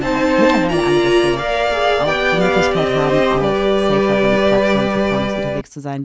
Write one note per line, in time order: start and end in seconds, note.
0.00 0.69 C4
0.00 0.69 D#4
0.00 0.70 C5
0.00 0.68 A5
0.68 2.06 A#3
0.68 1.37 F4
0.68 3.07 D5
0.68 1.36 A#5
1.37 1.71 A#4
1.37 2.06 F5
1.72 2.04 G#4
2.04 2.73 B3
2.04 5.61 G4
2.04 2.40 G5
2.40 2.74 F5
2.73 3.39 C4
2.73 3.42 D#5
3.07 3.40 C5
3.39 5.61 G3
3.39 5.61 B4
3.39 5.61 D5